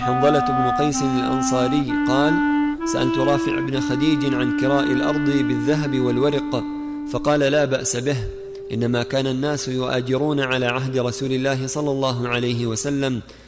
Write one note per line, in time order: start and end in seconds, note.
0.00 0.91 B3
0.91 1.84 C4
1.86 2.77 D4
2.77 3.69 E4
3.70 7.39 D4
7.39 12.92 G4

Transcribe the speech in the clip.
حنظلة بن قيس الأنصاري قال سألت رافع بن خديج عن كراء الأرض بالذهب والورق فقال لا بأس به إنما كان الناس يؤاجرون على عهد رسول الله صلى الله عليه وسلم